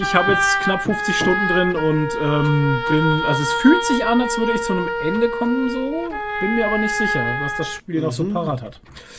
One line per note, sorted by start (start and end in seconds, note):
0.00 0.86 G4
0.89 1.75 G#4
1.75 6.10 A#4
6.10 7.80 G#4